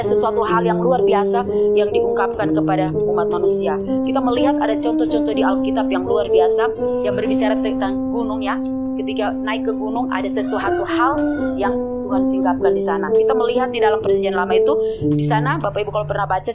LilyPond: \new Staff \with { instrumentName = "tuba" } { \time 4/4 \tempo 4 = 124 gis4 f4 g4 gis4 | ais4 dis4 gis4 g4 | c'4 d'4 dis'8 d'8 c'4~ | c'8 ais8 a4 b4 c'4~ |
c'1~ | c'2 f'8 e'8 d'8 c'8 | b4 c'4 g4 a4 | b8 a8 g4 a4 d4 | }